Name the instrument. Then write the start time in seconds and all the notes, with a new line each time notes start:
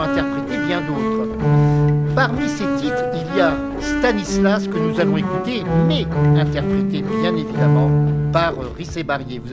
double bass
0.00 C#4
0.49 D4
0.93 A3
1.40 D3
2.37 D4
2.59 C#4
2.83 B3
3.27 C#4
3.81 D4
4.26 G3
4.72 A3
4.97 G3
5.22 F#3
5.66 E3
6.14 D3
6.59 G3
7.08 A3
7.55 D3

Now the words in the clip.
interprété bien d'autres. Parmi ces titres, il y a Stanislas que nous allons écouter, mais interprété bien évidemment par Rissé Barrier. Vous